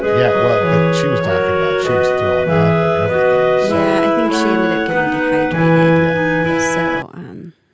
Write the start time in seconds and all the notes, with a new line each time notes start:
0.00 G#3 G#4 B4 D#5
0.32 F#3
0.62 E3 C#5
1.23 F#3 F#4 A#4
1.84 B3 B4 D#5
2.46 E3 G#4 E5
3.08 B3 F#4 D#5
3.67 G#3 E4 E5
4.29 A3 C#5 F#5
4.89 B3 D#4 B4
5.52 E3 E4 G#5
6.12 D#4
6.43 E4